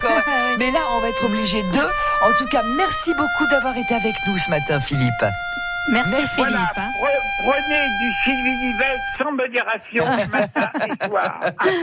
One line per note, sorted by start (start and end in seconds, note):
0.00 0.59 D5
0.59 1.81 C5
1.87 2.44 D5
2.44 3.06 D#5
3.06 3.65 F5
3.65 4.87 G5
4.91 6.73 F5
6.73 9.18 G5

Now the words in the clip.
encore. Ah oui. Mais là, on va être obligé de. En tout cas, merci beaucoup d'avoir été avec nous ce matin, Philippe. Merci, Merci. Philippe. Voilà, hein. pre- prenez du Sylvie Livet sans modération matin et soir.